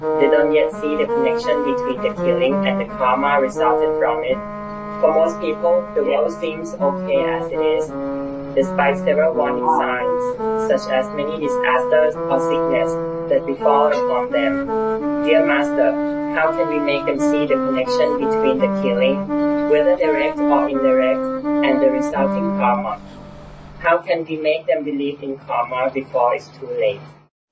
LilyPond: \new Staff \with { instrumentName = "bassoon" } { \time 4/4 \tempo 4 = 84 dis4 gis8 ais8 b8. gis16 f8 g8 | gis4 dis4 gis2~ | gis4. fis8 e8 dis8 cis4 | fis4 b,4 b8 a8 gis4 |
b4 e2 a8 b8 | cis'8 a8 d'2 e'4 | d'8 c'8 b8 a8 g4 d'4 | dis'8 d'8 c'4 d'4 g4 | }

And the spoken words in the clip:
they don't yet see the connection between the killing and the karma resulted from it. For most people, the world seems okay as it is, despite several warning ah. signs, such as many disasters or sickness that befall upon them. Dear Master, how can we make them see the connection between the killing, whether direct or indirect, and the resulting karma? How can we make them believe in karma before it's too late?